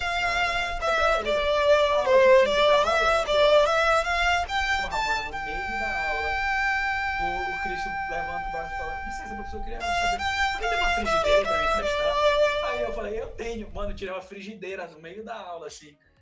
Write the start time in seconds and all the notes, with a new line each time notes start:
0.00 F5
0.81 E5
1.25 D5
2.05 C5
2.45 D5
2.84 E5
3.26 D5
3.65 E5
4.04 F5
4.48 G5
4.91 A5
5.31 G5
9.80 F5
10.18 G5
10.62 F5
11.05 E5
11.23 D5
11.45 E5
11.82 D5